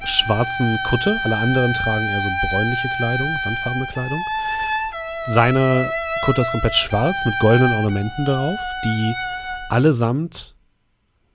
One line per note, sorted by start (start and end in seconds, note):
0.00 3.93 G5
3.94 4.91 A5
4.91 6.88 E5
6.89 7.87 G5
7.88 9.83 F#5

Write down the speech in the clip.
schwarzen Kutte. Alle anderen tragen eher so bräunliche Kleidung, sandfarbene Kleidung. Seine Kutte ist komplett schwarz mit goldenen Ornamenten darauf, die allesamt